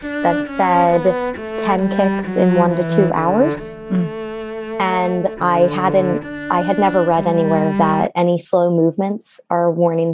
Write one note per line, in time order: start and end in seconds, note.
0.02 0.46 D4
0.46 0.89 C#4
0.89 1.34 B3
1.36 1.79 A3
1.79 2.23 G3
2.26 2.69 F#3
2.69 3.13 E3
3.15 3.58 D3
3.58 5.37 A3
5.39 6.22 D3
6.22 7.12 D4
7.16 8.06 G3